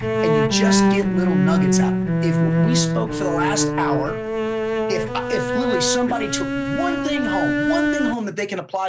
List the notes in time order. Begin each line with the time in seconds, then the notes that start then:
0.01 A3
0.49 G3
1.04 F#3
2.05 E3
3.07 D3
4.05 A3
5.07 B3
6.10 C#4
7.12 D4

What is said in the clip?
and you just get little nuggets out of it. If we spoke for the last hour, if if literally somebody took one thing home, one thing home that they can apply